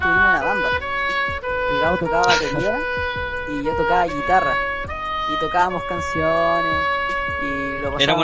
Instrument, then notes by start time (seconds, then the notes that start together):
oboe
0.00 F#4
0.41 B4
0.80 C#5
1.42 B4
2.04 A#4
2.42 B4
3.64 A#4
4.07 C#5
4.88 D#5
5.68 C#5